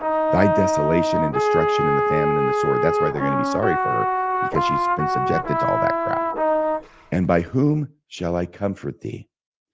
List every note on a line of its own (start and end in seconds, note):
0.00 1.32 D#4
1.32 3.14 G#4
3.18 3.62 C#4
3.62 4.52 F#4
4.54 4.99 F4
4.99 5.44 F#4
5.45 6.36 E4
6.36 6.81 D#4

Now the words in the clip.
Thy desolation and destruction and the famine and the sword. That's why they're going to be sorry for her because she's been subjected to all that crap. And by whom shall I comfort thee?